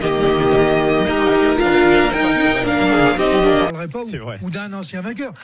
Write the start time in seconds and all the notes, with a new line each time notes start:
0.00 D#3 A#3 G4 D#5
1.05 D#4 G4 A#4
1.56 D4 F4 F5
2.11 D#4 G5
2.63 A#3 D4 F5
2.90 G#4
3.16 C4 D#4 G4 D#5
3.42 A#3 D4